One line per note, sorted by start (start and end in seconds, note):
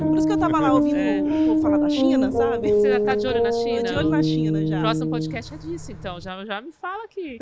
0.00 0.64 D#4
0.64 1.29 D4
1.29 1.62 D#4
1.64 1.96 D4
1.96 2.29 C4
2.33 2.61 A#3
2.61 3.27 G#3
3.29 3.95 A#3
3.96 5.27 D#3